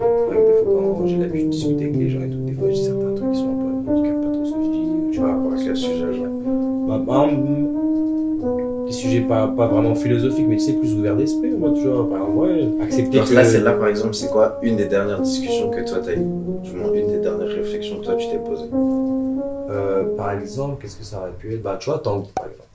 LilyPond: \new Staff \with { instrumentName = "tuba" } { \time 4/4 \tempo 4 = 93 ais8 a8 g8 f8 dis8 d8 c4 | g4 c'4 d'4 dis'4 | c'4 b4 c'4 d'4 | dis'4 b4 c'4 d'4 |
dis'2 d'4 dis'4 | c'4 gis4 cis'4. c'8 | ais4 f8 fis8 gis2 | ais4 c'4 cis'4 gis4 | }